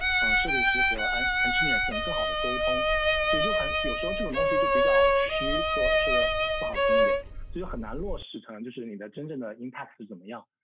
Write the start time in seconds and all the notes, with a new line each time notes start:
0.00 F#5
0.47 G5
0.98 F#5
1.91 D#5
4.33 C#5
5.29 D#5
6.74 C#5